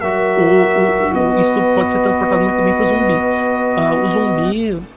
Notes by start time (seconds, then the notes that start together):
0.00 F#3 F#4 A#4 E5
1.12 B3 B4 D#5